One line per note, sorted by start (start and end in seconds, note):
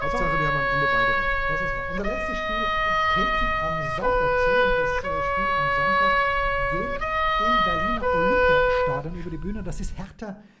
0.00 2.00 C#5
2.03 4.01 D#5
4.01 5.01 B4
5.03 7.00 C#5
7.00 8.00 D#5
8.01 9.01 B4